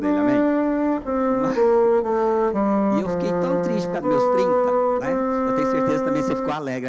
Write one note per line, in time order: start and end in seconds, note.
0.00 1.00 D4
1.04 1.54 C4
1.55 2.02 A#3
2.02 2.52 A3
2.52 3.02 G3
3.04 4.01 F3
4.01 5.01 B3
5.03 6.53 C4